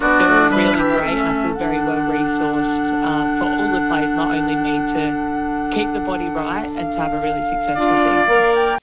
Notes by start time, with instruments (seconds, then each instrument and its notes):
0.00 bassoon B3, clarinet D4, oboe F#4, flute D5
0.27 bassoon A3
0.49 bassoon G3, oboe B4, flute E5
0.76 bassoon E3, oboe G4
1.01 bassoon A3, clarinet C#4, oboe A4
1.53 bassoon D3, clarinet D4, flute F#5
6.74 flute F5
7.74 bassoon D4, clarinet F4, oboe D5
8.27 bassoon A#3, clarinet A#4
8.54 flute G5